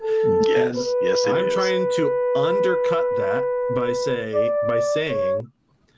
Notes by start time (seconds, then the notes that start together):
0.00 A4
0.74 B4
4.32 D5
5.06 C#5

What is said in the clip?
yes, yes, it I'm is. trying to undercut that by say by saying